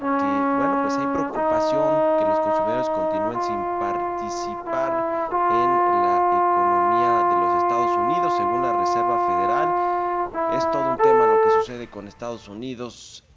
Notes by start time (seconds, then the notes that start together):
0.00 C#4
1.35 D#4
3.33 F4
4.65 E4
5.30 F4
10.33 E4
10.98 A4